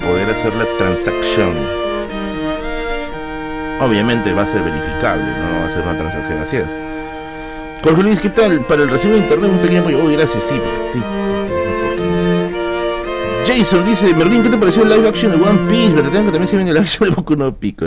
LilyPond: <<
  \new Staff \with { instrumentName = "violin" } { \time 4/4 \tempo 4 = 115 f''4 d''4 dis''4 d''4 | dis''4 f''4 g''2~ | g''1~ | g''1~ |
g''4 f''4 dis''4 d''4~ | d''4 dis''4 c''4 dis''4 | d''4 dis''4 d''8 dis''8 f''4 | dis''4 d''4 c''8 ais'4. | }
  \new Staff \with { instrumentName = "violin" } { \time 4/4 ais'2 c''4 ais'4~ | ais'1~ | ais'1~ | ais'1 |
c''2 a'4 ais'4~ | ais'2 c''4 a'4 | ais'4 c''4 ais'4 f'4 | g'4 f'2. | }
  \new Staff \with { instrumentName = "viola" } { \time 4/4 d'8 dis'8 f'2. | dis'4. d'8 dis'2~ | dis'1~ | dis'1~ |
dis'4 f'2.~ | f'4 g'4 f'2~ | f'2. ais4~ | ais2 a4 d'4 | }
  \new Staff \with { instrumentName = "cello" } { \time 4/4 ais,4 ais4 a4 ais8 gis8 | g8 dis8 ais4 dis2~ | dis1~ | dis2. dis'8 d'8 |
c'8 ais8 a4 f4 ais4 | a4 g4 a4 f4 | ais4 a4 ais4 d4 | dis4 f2 ais,4 | }
>>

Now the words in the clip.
poder hacer la transacción. Obviamente va a ser verificable, no, va a ser una transacción así es. Jorge Luis, ¿qué tal? Para el recibo de internet un pequeño apoyo. Oh, gracias, sí, porque te, te interesa una porquería. Jason dice, Merlin, ¿qué te pareció el live action de One Piece? Me que también se viene el live action de Boku no Pico,